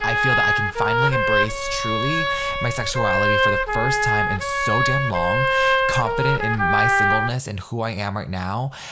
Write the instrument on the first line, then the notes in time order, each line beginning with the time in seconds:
oboe
0.00 G#4
0.75 A#4
1.11 C5
1.46 C#5
2.93 C5
3.67 G#4
4.39 C#5
5.13 C5
6.04 A#4
6.38 G#4
6.58 G4